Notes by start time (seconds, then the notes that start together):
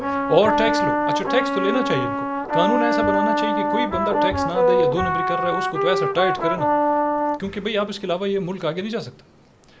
0.00 C#4
0.41 D4
1.25 C#4
2.49 D4
3.90 E4
4.13 D4
4.32 C#4
4.54 B3
4.96 F#4
5.74 G4
6.16 F#4
6.40 E4
6.58 D4